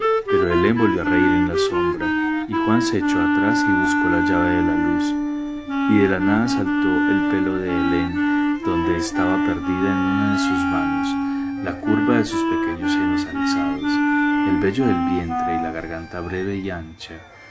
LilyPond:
\new Staff \with { instrumentName = "clarinet" } { \time 4/4 \tempo 4 = 122 a'8 g'8 f'8 e'8 d'4 g'8 f'8 | dis'4 e'4 d'2~ | d'2.~ d'8 cis'8~ | cis'8 d'8 cis'8 d'2 cis'8~ |
cis'8 d'4 e'4 d'4 cis'8~ | cis'1 | d'4 e'4 d'4 cis'4 | d'2 c'4 b4 | }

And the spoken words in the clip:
Pero Helen volvió a reír en la sombra, y Juan se echó atrás y buscó la llave de la luz. Y de la nada saltó el pelo de Helen, donde estaba perdida en una de sus manos, la curva de sus pequeños senos alzados, el vello del vientre y la garganta breve y ancha,